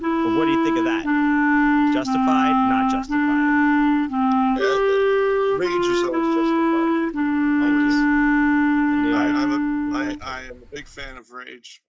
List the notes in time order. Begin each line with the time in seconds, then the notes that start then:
0.00 E4
1.02 D4
2.03 C4
3.08 D4
4.09 C4
4.58 G4
5.61 F4
6.10 E4
7.13 D4